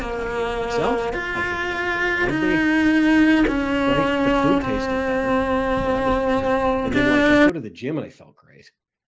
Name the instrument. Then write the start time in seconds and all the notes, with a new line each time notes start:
cello
0.00 A#3
1.13 F4
2.29 D#4
3.47 C#4
4.61 C4
6.93 D4